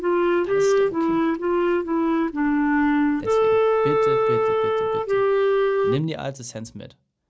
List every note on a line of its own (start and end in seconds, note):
0.00 0.46 F4
0.46 0.91 G4
0.91 1.37 E4
1.38 1.83 F4
1.83 2.30 E4
2.32 3.22 D4
3.22 5.06 A4
5.06 5.98 G4